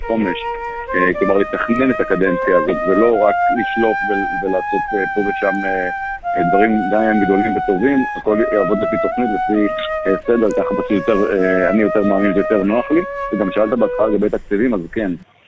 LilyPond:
\new Staff \with { instrumentName = "flute" } { \time 4/4 \tempo 4 = 135 ais'2 c''8 d''8 dis''4~ | dis''4 c''4 dis''4 f''4 | g''2 gis''4 g''4~ | g''2 f''4 fis''4~ |
fis''4. gis''4 dis''4 e''8~ | e''8 fis''4 dis''4. cis''8 b'8~ | b'8 cis''4 e''4 dis''4.~ | dis''8 cis''2~ cis''8 b'4 | }